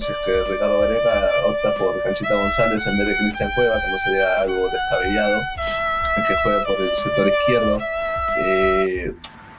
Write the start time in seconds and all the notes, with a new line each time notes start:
0.01 D5
2.22 E5
2.77 F#5
3.33 G5
4.47 F#5
5.57 E5
6.64 D5
7.79 E5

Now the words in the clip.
si es que Ricardo Gareca opta por Canchita González en vez de Cristian Cueva, que no sería algo descabellado, que juega por el sector izquierdo. Eh,